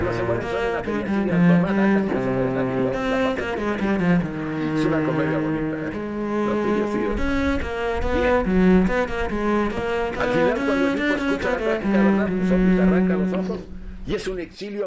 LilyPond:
\new Staff \with { instrumentName = "cello" } { \time 4/4 \tempo 4 = 142 ais,4 ais4 gis8 g8 f4 | g4 c2 c'4 | ais8 gis8 g8 f8 dis2~ | dis2 gis2~ |
gis4 cis'4 ais4 b4 | fis4 b8 ais8 gis4 ais4 | b4 cis'4 d'8 cis'8 b8 a8 | g4 fis2. | }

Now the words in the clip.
no se mueren son en la feriacidia domada, casi no se muere nadie, todos la pasan bien ahí. Es una comedia bonita, ¿eh? La feriacidia domada. Bien. Al final, cuando Edipo escucha la trágica verdad, pues obvio, se arranca los ojos y es un exilio